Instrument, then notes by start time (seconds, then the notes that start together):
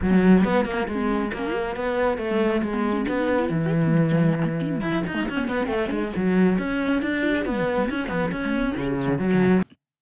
cello
0.01 F#3
0.44 B3
0.65 A#3
0.87 G#3
1.33 A#3
1.75 B3
2.17 A3
2.61 G#3
3.08 B3
3.49 E3
4.80 E4
5.06 D#4
5.29 C#4
5.48 B3
5.67 A3
5.90 G#3
6.16 F#3
6.58 C#4
7.02 D4
7.45 B3
7.90 C#4
8.08 B3
8.31 C#4
8.76 C#3
9.19 F#3